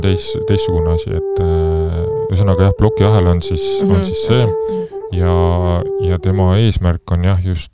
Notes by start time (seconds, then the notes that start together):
0.00 G#4
0.24 A4
1.06 G4
1.91 A4
2.34 B4
2.76 A4
3.41 G4
4.04 A4
4.91 G4
5.00 A4
5.13 G4
5.54 F#4
5.77 G4
6.18 F#4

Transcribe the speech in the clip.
teis, teistsugune asi, et äh, ühesõnaga jah, plokiahel on siis mm, -hmm, on mhm, siis see okay. Mhm. ja, ja tema eesmärk on jah, just